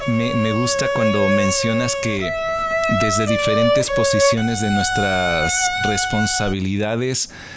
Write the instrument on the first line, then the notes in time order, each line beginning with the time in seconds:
violin
0.00 C#5
2.20 E5
3.26 D5
3.87 C#5
4.36 F#5